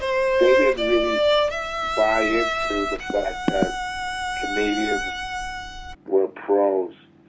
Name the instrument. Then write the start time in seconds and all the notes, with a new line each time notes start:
violin
0.00 C5
0.77 D5
1.50 E5
2.99 F#5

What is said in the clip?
they didn't really buy into the fact that Canadians were pros